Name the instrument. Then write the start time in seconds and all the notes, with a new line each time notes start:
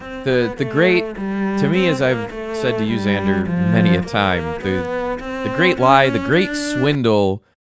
cello
0.00 C4
0.30 B3
0.57 A3
1.17 G3
1.73 C4
2.00 A#3
2.30 A3
2.87 G3
3.46 F3
4.03 A#3
4.61 B3
5.19 C4
5.78 C#4
6.33 D4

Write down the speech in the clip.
the the great to me, as I've said to you, Xander, many a time, the the great lie, the great swindle